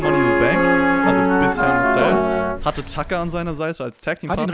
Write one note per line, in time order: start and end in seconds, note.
0.00 0.50 C#3
0.00 0.51 F4
0.00 1.28 G#4
0.00 1.02 C#5
0.50 1.02 F3
0.50 1.54 C#4
1.02 1.54 F#3
1.02 1.53 A4
1.28 1.54 F#4
1.53 2.06 C#3
1.53 1.79 B3
1.53 2.07 F4
1.53 1.79 G#4
1.80 2.57 A3
1.80 2.57 F#4
2.06 2.57 F#2
2.06 2.58 C#4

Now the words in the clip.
Money in the Bank, also bis Hell in a Cell. Toll. Hatte Tucker an seiner Seite als Tag Team Hat Partner.